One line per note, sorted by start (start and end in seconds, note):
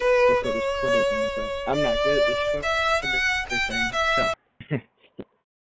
0.00 0.43 B4
0.43 1.73 C#5
1.73 2.60 D5
2.62 3.02 E5
3.02 3.45 F#5
3.49 3.70 G5
3.70 3.92 F#5
3.92 4.34 E5